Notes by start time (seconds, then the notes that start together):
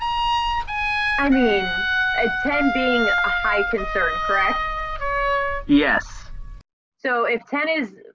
0.00 A#5
0.67 G#5
1.31 F#5
2.50 F5
3.77 D#5
4.99 C#5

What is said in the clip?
I mean, a 10 being a high concern, correct? Yes. So if 10 is